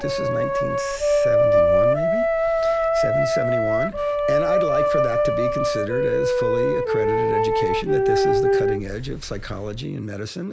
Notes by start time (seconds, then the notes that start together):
0.00 C#5
0.99 D5
1.94 E5
3.92 D5
5.88 B4
6.85 A4
7.84 G4